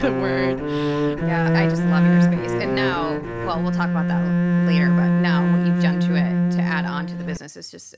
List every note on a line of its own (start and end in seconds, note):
0.00 0.58 C3
0.58 1.17 D3
1.20 1.77 E3
1.77 2.36 F3
2.36 2.63 A#2
2.63 2.92 C3
2.94 3.23 D3
3.23 3.52 A#2
3.52 7.35 F3